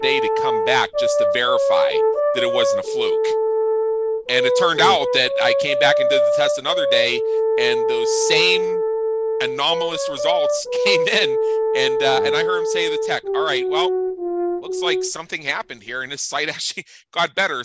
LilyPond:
\new Staff \with { instrumentName = "horn" } { \time 4/4 \tempo 4 = 127 a'2 d''4 cis''4 | a'8 d''8 cis''4 a'2~ | a'4 b'4 a'8 b'8 cis''4 | d''2 cis''4 a'4~ |
a'1~ | a'8 b'8 cis''8 d''4 b'4 a'8~ | a'1 | g'8 fis'4. f'4 fis'4 | }